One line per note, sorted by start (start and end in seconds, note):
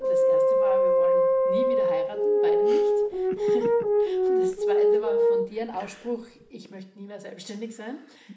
0.00 2.14 C5
2.14 3.10 G#4
3.12 3.36 F#4
3.36 3.60 G#4
3.60 3.82 A#4
3.82 4.06 G#4
4.06 4.54 F#4
4.57 5.02 G#4
5.02 5.50 A#4